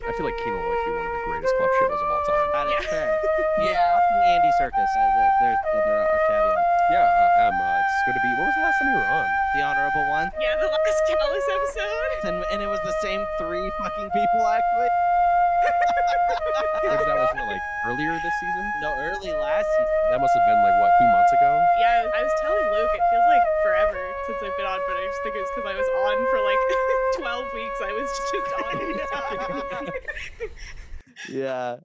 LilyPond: \new Staff \with { instrumentName = "flute" } { \time 4/4 \tempo 4 = 64 ais'4. c''8 d''4 dis''4 | f''4 g''4 dis''4 f''4 | g''2. dis''4 | cis''8 dis''2~ dis''8 f''4~ |
f''4. dis''4 gis''4.~ | gis''8 dis''4 f''2 dis''8~ | dis''8 f''8 dis''8 cis''2 c''8~ | c''4 cis''2. | }